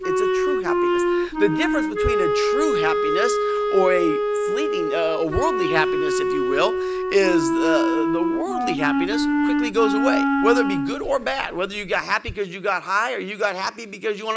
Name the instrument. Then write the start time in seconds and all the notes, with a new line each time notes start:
clarinet
0.00 F#4
0.63 F4
1.32 D#4
1.93 G#4
5.29 F#4
7.19 E4
8.45 B3
8.74 C#4
9.07 D4
9.73 C#4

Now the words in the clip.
It's a true happiness. The difference between a true happiness or a fleeting, uh, a worldly happiness, if you will, is uh, the worldly happiness quickly goes away, whether it be good or bad. Whether you got happy because you got high or you got happy because you went